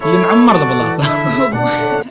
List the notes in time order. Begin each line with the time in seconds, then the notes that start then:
0.00 A3 E4 A4 C#5
0.48 F#3 F#4 D5
0.76 E3
1.00 D3 E4 E5
1.28 C#3
1.51 B2 D4 D5 F#5
1.78 A3 C#5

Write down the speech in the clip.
اللي معمر البلاصة.